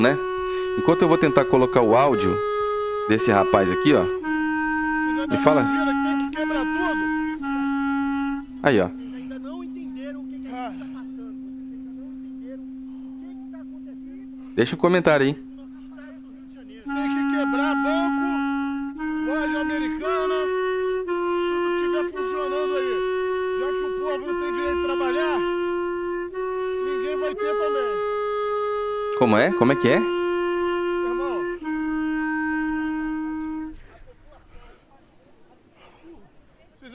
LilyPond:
\new Staff \with { instrumentName = "clarinet" } { \time 4/4 \tempo 4 = 57 fis'2 gis'4 fis'4 | dis'4 cis'4 dis'4 cis'4 | c'1~ | c'1 |
cis'2 dis'4 fis'4 | f'4 fis'2 f'4~ | f'4 fis'4 gis'2 | f'2 dis'2 | }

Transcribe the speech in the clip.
né? Enquanto eu vou tentar colocar o áudio desse rapaz aqui, ó. Me fala. Que tem que quebrar tudo. Aí, ó. Vocês ainda não entenderam o que, que a gente tá passando. Vocês ainda não entenderam o que que tá acontecendo. Deixa um comentário aí. Tem que quebrar banco, loja americana, tudo que tiver funcionando aí. Já que o povo não tem direito de trabalhar, ninguém vai ter também. Como é? Como é que é? Irmão. Vocês